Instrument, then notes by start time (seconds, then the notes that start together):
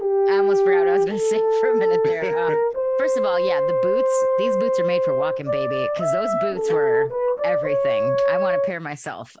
horn
0.00 G4
1.09 A4
2.19 A#4
2.74 C5
5.45 D5
5.99 E5
6.55 A4
7.10 B4
7.37 D5
7.63 C#5